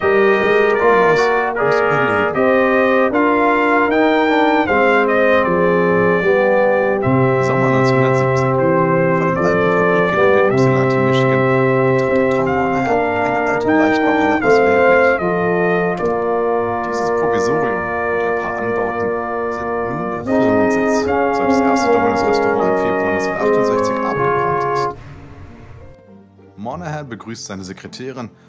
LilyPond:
<<
  \new Staff \with { instrumentName = "trumpet" } { \time 4/4 \tempo 4 = 77 dis''4 d''4 ais'4 dis''4 | f''4 g''4 f''8 dis''8 d''4~ | d''4 e''2 c''4 | d''4. e''2~ e''8 |
f''4. g''4 f''4 dis''8~ | dis''8 d''2.~ d''8~ | d''2 dis''4 f''4~ | f''4 dis''4. cis''4. | }
  \new Staff \with { instrumentName = "horn" } { \time 4/4 ais'2 d''4 c''4 | ais'2 c''4 gis'4 | g'1 | a'4 g'2.~ |
g'8 ais'2 c''4 a'8~ | a'8 ais'2.~ ais'8~ | ais'2 gis'2 | ais'2 gis'2 | }
  \new Staff \with { instrumentName = "trombone" } { \time 4/4 g'4 f'8 fis'8 gis'4 g'4 | f'4 dis'8 d'8 c'2 | b4 c'2.~ | c'4 b8 c'2~ c'8~ |
c'8 d'4 dis'8 d'8 c'4 f'8~ | f'1~ | f'2 dis'4 cis'4~ | cis'2 c'4 f'4 | }
  \new Staff \with { instrumentName = "tuba" } { \time 4/4 g8 gis8 ais2 c'4 | d'4 dis'4 gis4 f4 | g4 c2 e4 | f4 g8 c2 c'8~ |
c'8 ais4 dis'4 a4 f8~ | f8 ais2.~ ais8~ | ais2 c'4 cis'8 c'8 | ais8 gis8 fis4 gis4 cis4 | }
>>